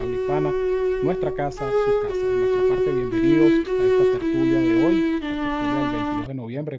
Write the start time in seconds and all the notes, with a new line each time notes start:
0.00 F#4
1.57 G#4
2.08 F#4
3.11 E4
3.66 F#4
4.21 E4
5.21 D4